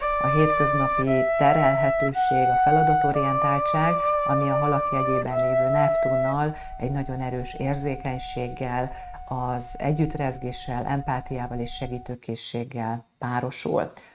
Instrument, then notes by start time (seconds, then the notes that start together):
flute
0.00 D5
1.06 E5
2.11 F#5
3.13 D5
5.29 E5
6.33 F#5